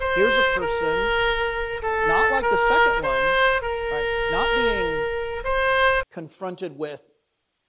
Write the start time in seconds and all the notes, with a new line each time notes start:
0.00 C5
0.60 A#4
1.82 A4
2.41 A#4
3.02 C5
3.61 A#4
5.44 C5